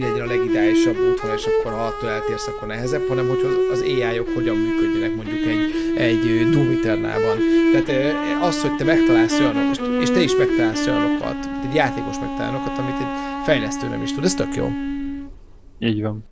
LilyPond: \new Staff \with { instrumentName = "viola" } { \time 4/4 \tempo 4 = 126 gis'8 fis'8 e'4 fis'8 gis'8 a'8 gis'8~ | gis'2 fis'2~ | fis'4 e'2 dis'4 | e'2. a'8 e'8~ |
e'8 d'2 e'4 d'8 | cis'8 b4 fis'8 e'8 d'4 cis'8~ | cis'1~ | cis'1 | }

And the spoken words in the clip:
legyen a legideálisabb útvonal, és akkor ha attól eltérsz, akkor nehezebb, hanem hogy az AI-ok hogyan működjenek mondjuk egy, egy Doom Eternalban. Tehát az, hogy te megtalálsz olyanok, és te is megtalálsz olyanokat, mint egy játékos megtalál olyanokat, amit egy fejlesztő nem is tud, ez tök jó. Így van,